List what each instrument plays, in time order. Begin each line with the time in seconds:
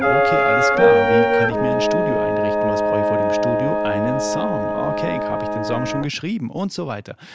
0.00 tuba C#4, trombone G#4, horn C#5, trumpet F5
0.75 tuba A#3, trombone A#4, trumpet G5
1.50 tuba G#3, trombone D#4, horn C5, trumpet G#5